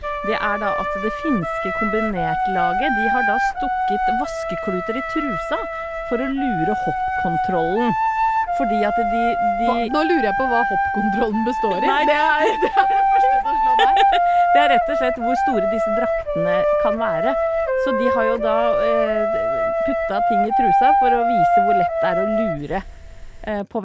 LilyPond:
\new Staff \with { instrumentName = "flute" } { \time 4/4 \tempo 4 = 85 d''2 e''4 fis''4 | g''4 fis''4 e''2~ | e''4 fis''2 a''4 | f''2 g''2 |
a''2 g''4 a''8 g''8 | f''4 e''8 f''16 g''16 e''4 d''4 | e''4 c''4 d''4 e''4~ | e''8 f''8 g''4 f''4 e''4 | }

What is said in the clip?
Det er da at det finske kombinertlaget de har da stukket vaskekluter i trusa for å lure hoppkontrollen. Fordi at de, de Hva, nå lurer jeg på hva hoppkontrollen består i. Det, er, det er det første som slår meg. Det er rett og slett hvor store disse draktene kan være. Så de har jo da eh, putta ting i trusa for å vise hvor lett det er å lure eh, på